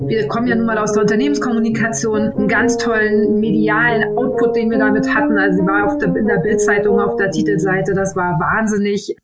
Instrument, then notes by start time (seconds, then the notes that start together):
tuba
0.00 C#3
0.46 F#3
0.85 G#3
1.71 C#3
2.13 C#4
2.36 C4
2.59 A#3
3.01 G#3
3.44 D#3
3.88 G#3
4.32 A#3
4.72 C4
5.14 D4
5.58 D#4
5.82 D4
6.02 C4
6.24 A#3
6.47 G#3
6.87 A#3
7.30 D#3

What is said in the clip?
Wir kommen ja nun mal aus der Unternehmenskommunikation, einen ganz tollen medialen Output, den wir damit hatten. Also sie war auf der, in der Bildzeitung auf der Titelseite. Das war wahnsinnig.